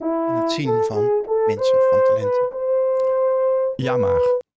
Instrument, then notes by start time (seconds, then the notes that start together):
horn
0.01 E4
0.64 A4
0.92 G#4
1.27 A4
1.57 C5
2.20 B4
2.51 C5
3.81 B4